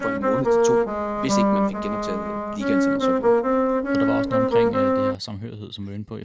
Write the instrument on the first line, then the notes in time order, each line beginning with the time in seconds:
bassoon
0.00 C#4
0.21 C4
0.44 A#3
0.85 G#3
1.27 G3
1.73 G#3
2.58 C#4
2.99 C4
3.21 A#3
3.42 C4
3.83 C#4
4.30 C4
4.50 A#3
4.72 C4